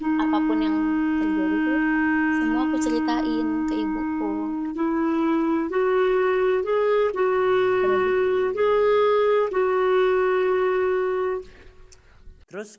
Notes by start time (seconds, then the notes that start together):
0.00 D#4
4.75 E4
5.70 F#4
6.63 G#4
7.13 F#4
8.54 G#4
9.51 F#4